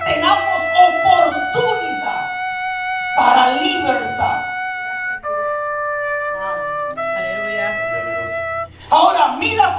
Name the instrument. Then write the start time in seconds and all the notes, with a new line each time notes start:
trumpet
0.00 E5
1.30 F#5
5.23 D5
6.96 E5